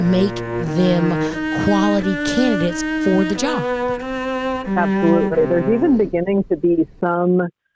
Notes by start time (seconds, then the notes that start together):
0.00 A#2
0.66 D#3
1.32 D#4
2.02 D4
2.68 D#4
3.35 B3
4.00 C4
4.65 G3
5.32 C3